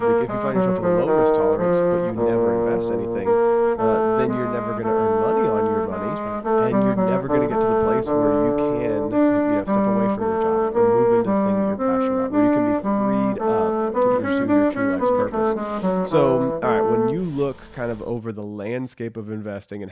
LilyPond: \new Staff \with { instrumentName = "bassoon" } { \time 4/4 \tempo 4 = 112 ais8 gis8 fis8 f8 dis4 f4 | ais,2 ais4 a4 | gis4 a2 gis4 | a8 g8 fis8 d8 a4 d4~ |
d4 d'4 g4 a4 | ais4 g4 c'4 d'4 | g4 a4 b8 cis'8 d'8 cis'8 | b8 a8 gis8 fis8 e4 a4 | }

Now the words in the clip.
If you find yourself with a low risk tolerance, but you never invest anything, uh, then you're never going to earn money on your money right. and you're never going to get to the place where you can you know step away from your job or move into the thing that you're passionate about where you can be freed up to pursue your true life's purpose so um, all right when you look kind of over the landscape of investing and